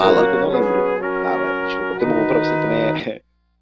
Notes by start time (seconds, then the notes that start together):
0.00 F#3 A#3 C#4 F#4
0.51 B3 G#4
1.00 C#4 F#4 A#4
1.99 D#3 D#4 B4